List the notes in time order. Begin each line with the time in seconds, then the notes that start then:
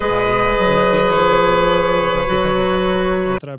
0.00 G#3 G#4 B4 D#5
0.58 F#3
1.10 F3 C#5
2.26 F#3 F#4